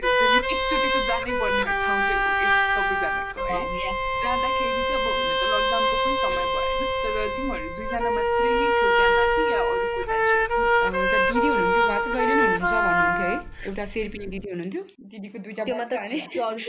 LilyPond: \new Staff \with { instrumentName = "oboe" } { \time 4/4 \tempo 4 = 143 b'4 c''2 b'4 | g'1 | c''1~ | c''1~ |
c''2. ais'4~ | ais'1 | a'4 ais'4 c''4 ais'4~ | ais'4 a'4 f'2 | }